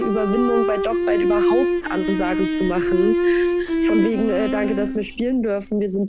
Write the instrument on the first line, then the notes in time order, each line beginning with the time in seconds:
viola
0.00 G4
0.89 F4
1.85 D#4
2.73 F4
3.68 E4
4.11 C4